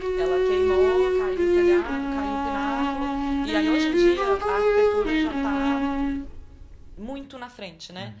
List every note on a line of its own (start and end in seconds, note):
0.00 1.37 F#4
1.37 1.83 F4
1.87 3.48 C#4
3.48 3.93 D#4
3.93 4.16 F4
4.16 4.40 G4
4.40 5.05 G#4
5.05 5.28 D#4
5.31 6.24 C#4